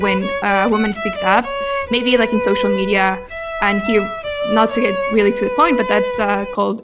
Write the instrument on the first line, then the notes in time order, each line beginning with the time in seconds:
violin
0.00 B4
0.21 C#5
0.47 D5
0.71 F#5
0.95 E5
1.15 D5
1.43 C#5
1.87 B4
3.29 E5
4.23 D5
4.69 C#5
5.16 B4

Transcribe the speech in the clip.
when a woman speaks up, maybe like in social media, and here not to get really to the point, but that's uh, called